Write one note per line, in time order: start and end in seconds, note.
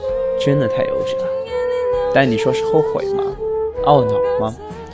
0.00 1.49 C5
1.49 2.22 B4
2.22 2.97 A4
2.97 3.35 G4
3.37 3.73 A4
3.73 4.48 B4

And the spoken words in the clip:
真的太幼稚了。但你说是后悔吗？懊恼吗？